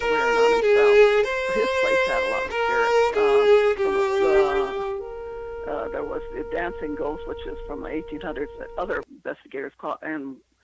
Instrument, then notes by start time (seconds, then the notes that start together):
violin
0.00 A#4
0.62 G#4
1.24 C5
2.50 A#4
3.14 G#4
3.77 G4
4.99 A#4